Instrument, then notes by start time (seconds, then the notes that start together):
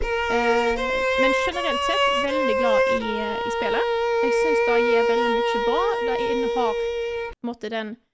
violin
0.01 A#4
0.76 C5
1.52 C#5
2.27 C5
3.00 A#4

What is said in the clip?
Eh, men generelt sett veldig glad i, i spillet. Jeg syns det gir veldig mye bra. Det har på en måte den